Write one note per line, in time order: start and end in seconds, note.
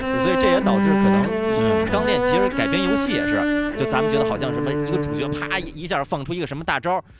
0.00 0.61 C4
0.61 1.24 G3
1.24 1.87 A3
1.88 2.51 B3
2.51 3.08 C#4
3.08 3.71 D4
3.74 4.34 A3
4.34 5.59 D3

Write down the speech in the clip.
所以这也导致可能钢炼其实改编游戏也是，就咱们觉得好像什么一个主角啪一一下放出一个什么大招，